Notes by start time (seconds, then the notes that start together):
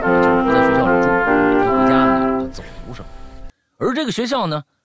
0.00 F3 C4 F4 A4
0.43 E3 G4 A#4
0.82 F3 F4 A4
1.24 A#2 D4 G4
1.64 C3 C4 E4